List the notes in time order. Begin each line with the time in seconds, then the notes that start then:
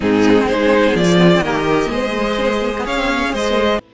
0.00 G#2 C4 D#4 G#4
0.45 G#3 D#4 G#4 C5
0.95 F3 F4 D5
1.39 D#3 G4 A#4 D#5
1.89 G#3 G#4 C5
2.85 C#4 C#5 F5
3.32 G#3 C5 D#5